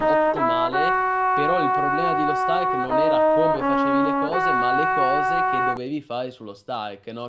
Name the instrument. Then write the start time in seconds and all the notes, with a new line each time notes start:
trombone
0.00 D#4
0.36 E4
0.72 F#4
2.89 D#4
3.59 C#4
4.33 F#4